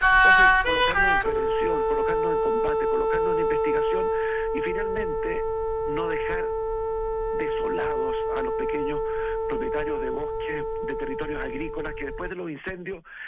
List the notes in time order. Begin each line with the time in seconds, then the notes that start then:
0.01 F#4
0.64 B4
0.93 G4
1.24 A4